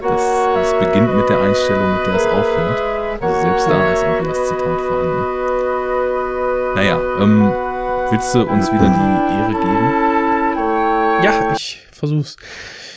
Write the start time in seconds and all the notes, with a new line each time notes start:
0.00 A#3 F#4 C#5 F#5
0.55 E5
1.05 B3 B4 D#5
2.11 A#3 G#4 E5
2.66 G#3
3.20 A#3 F#4 C#5 F#5
3.68 E5
4.22 B3 B4 D#5
7.37 F#5
8.44 E4 G5
8.96 D4
9.51 C#4 A4 A5
10.55 A3 C#5 G5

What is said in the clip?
Das, es beginnt mit der Einstellung, mit der es aufhört. Also selbst da Mhm. ist irgendwie das Zitat vorhanden. Naja, ähm, willst du uns wieder die Ehre geben? Ja, ich versuch's.